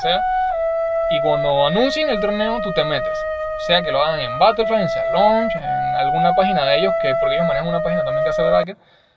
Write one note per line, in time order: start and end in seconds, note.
0.00 0.51 F#5
0.51 1.53 E5
1.53 4.58 D#5
4.58 5.59 E5
5.61 6.60 F#5
6.60 7.62 E5
7.62 8.63 D#5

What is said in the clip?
sea. Y cuando anuncien el torneo, tú te metes. Sea que lo hagan en Battlefront, en Sea Launch, en alguna página de ellos, que porque ellos manejan una página también que hace bracket.